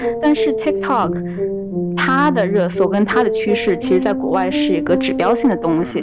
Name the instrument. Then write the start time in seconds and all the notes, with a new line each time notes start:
tuba
0.00 A#3
0.34 A3
0.64 G3
1.02 F3
1.36 G3
1.71 F3
2.74 G3
3.11 A3
3.47 A#3
3.81 C4
4.51 D4
4.88 C4
5.21 A#3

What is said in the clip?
但是 TikTok。它的热搜跟它的趋势，其实在国外是一个指标性的东西。